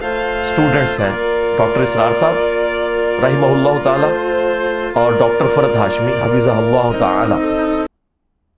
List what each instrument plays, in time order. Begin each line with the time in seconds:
0.00 bassoon A3, cello F4, clarinet C5, violin F5
0.98 bassoon A#3, clarinet A#4, violin D5
3.94 bassoon A3, clarinet C5, violin C5
4.92 bassoon A#3, clarinet A#4, violin D5
6.90 bassoon C4, cello D#4, violin D#5
7.40 clarinet A4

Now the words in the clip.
اسٹوڈنٹس ہیں ڈاکٹر اسرار صاحب، رحمہ اللہ تعالی، اور ڈاکٹر فرد ہاشمی حفیظ اللہ تعالی۔